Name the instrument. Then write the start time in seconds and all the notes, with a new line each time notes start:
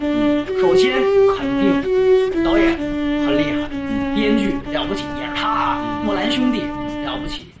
viola
0.00 D4
0.47 F#4
0.91 G4
1.38 C#4
1.83 F#4
2.33 E4
2.77 D4
3.69 C#4
4.65 D4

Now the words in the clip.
嗯首先肯定导演很厉害，嗯。编剧了不起，也是他啊，嗯。诺兰兄弟了不起。